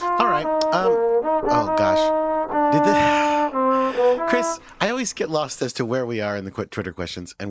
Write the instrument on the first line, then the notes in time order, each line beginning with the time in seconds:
trombone
0.00 F4
0.42 D#4
0.80 A#3
1.22 D#4
1.45 D4
1.65 D#4
2.52 D4
3.51 C4
3.95 B3
4.16 E4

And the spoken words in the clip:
All right. Um. Oh gosh, did the Chris? I always get lost as to where we are in the qu- Twitter questions and